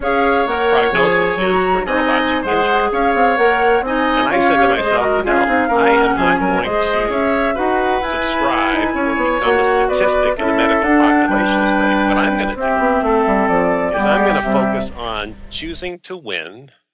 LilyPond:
<<
  \new Staff \with { instrumentName = "flute" } { \time 4/4 \tempo 4 = 129 f''4 fis''4 gis''4 ais''4 | gis''4~ gis''16 fis''4 f''4 fis''8.~ | fis''16 gis''4 f''4 dis''4 f''8.~ | f''8. fis''8 gis''4 dis''4 e''8.~ |
e''16 fis''4 gis''2~ gis''8.~ | gis''16 fis''4 d''4 e''4 fis''8.~ | fis''16 g''2~ g''8. e''4~ | e''4 d''2 e''4 | }
  \new Staff \with { instrumentName = "oboe" } { \time 4/4 cis''1 | dis''4~ dis''16 c''4 cis''4.~ cis''16~ | cis''16 dis''4 cis''4 c''8 ais'8 gis'8.~ | gis'16 ais'4 gis'8 ais'8 c''4 cis''8.~ |
cis''16 b'2. cis''8.~ | cis''4~ cis''16 b'4 a'4.~ a'16~ | a'16 b'2~ b'8. g'4 | a'2 g'2 | }
  \new Staff \with { instrumentName = "clarinet" } { \time 4/4 gis'4 ais'4 gis'4 fis'4 | dis'4~ dis'16 gis'2 ais'8.~ | ais'16 dis'4 f'8 g'8 gis'8 fis'8 f'8 dis'16~ | dis'16 cis'2 gis'4.~ gis'16~ |
gis'16 fis'4 e'2~ e'8.~ | e'16 fis'2 e'4 d'8.~ | d'2. c'4~ | c'2 b4 g4 | }
  \new Staff \with { instrumentName = "bassoon" } { \time 4/4 cis'4 ais4 f4 fis4 | c'4~ c'16 gis4 cis'8 c'8 ais8.~ | ais16 c'4 cis'4 gis4 cis'8 c'16~ | c'16 ais4 f8 fis8 gis4 cis'8.~ |
cis'16 dis'4 e'4. dis'8 cis'8 b16~ | b16 ais4 b4 cis'4 d'8.~ | d'16 g2~ g8. c'8 b8 | a8 g8 f4 g4 c4 | }
>>